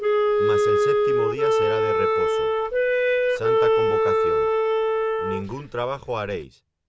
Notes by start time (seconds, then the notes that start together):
0.00 G#4
1.35 A4
2.71 B4
3.40 A4